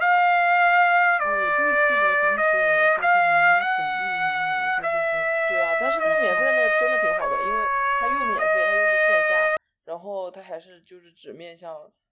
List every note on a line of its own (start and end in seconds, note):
0.00 1.19 F5
1.19 2.37 D5
2.37 2.97 D#5
3.02 3.60 F5
3.60 4.80 F#5
4.82 5.99 E5
5.99 7.19 D#5
7.20 8.38 C#5
8.38 9.57 D#5